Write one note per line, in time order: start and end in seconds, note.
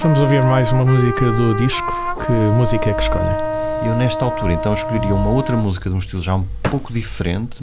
0.00 0.86 D#4
0.86 1.72 G4
1.72 2.15 F4
2.18 5.65 D#4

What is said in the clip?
Vamos ouvir mais uma música do disco. Que música é que escolhem? Eu, nesta altura, então, escolheria uma outra música de um estilo já um pouco diferente,